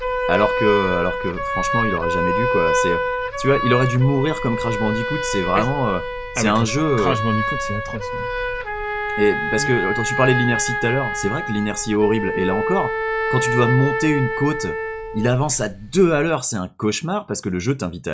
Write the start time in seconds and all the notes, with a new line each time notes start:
0.00 B4
1.35 C#5
2.00 B4
3.31 C#5
3.99 B4
6.66 C#5
7.99 B4
8.64 G#4
12.00 A4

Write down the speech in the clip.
alors que alors que franchement il aurait jamais dû quoi. C'est tu vois, il aurait dû mourir comme Crash Bandicoot, c'est vraiment euh, c'est Ah, mais un jeu euh, Crash Bandicoot, c'est atroce, ouais. et parce que quand tu parlais de l'inertie tout à l'heure, c'est vrai que l'inertie est horrible. Et là encore, quand tu dois monter une côte, il avance à deux à l'heure, c'est un cauchemar parce que le jeu t'invite à